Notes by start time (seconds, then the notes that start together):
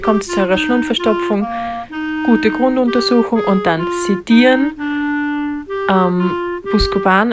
0.01 G4
0.26 F4
0.48 D#4
0.96 F4
1.38 A#3
1.89 D#4
2.84 G4
3.32 G#4
3.75 F4
4.27 D#4
4.76 D4
5.66 G4
6.15 F4
6.62 G4